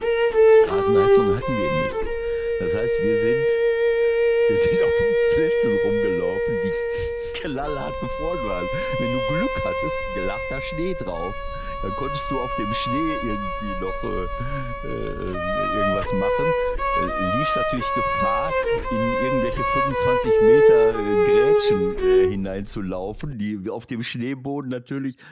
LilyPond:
\new Staff \with { instrumentName = "viola" } { \time 4/4 \tempo 4 = 86 ais'8 a'8 g'4 c''8. a'16 ais'4~ | ais'1~ | ais'2. c''4~ | c''1 |
cis''1~ | cis''2 dis''4 b'4 | cis''8 dis''4 cis''4 c''16 ais'16 c''4 | cis''8 b'8 a'4 gis'4. fis'8 | }